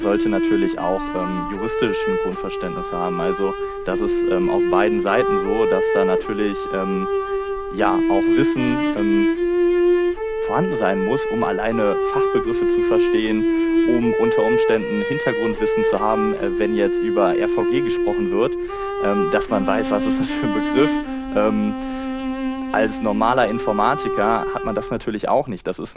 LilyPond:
\new Staff \with { instrumentName = "viola" } { \time 4/4 \tempo 4 = 77 e'4 d'4 a'4 g'4~ | g'4 f'4. g'8 a'4 | g'2 e'4 d'8 e'8 | f'4 a'2 g'4 |
f'4 e'4 a'4 ais'4 | a'8 g'8 f'2. | g'4 c'4 d'4 c'4~ | c'2 g'2 | }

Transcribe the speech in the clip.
sollte natürlich auch ähm, juristisch Grundverständnis haben. Also das ist ähm, auf beiden Seiten so, dass da natürlich ähm, ja auch Wissen ähm, vorhanden sein muss, um alleine Fachbegriffe zu verstehen, um unter Umständen Hintergrundwissen zu haben, äh, wenn jetzt über RVG gesprochen wird, ähm, dass man weiß, was ist das für ein Begriff. Ähm, als normaler Informatiker hat man das natürlich auch nicht. Das ist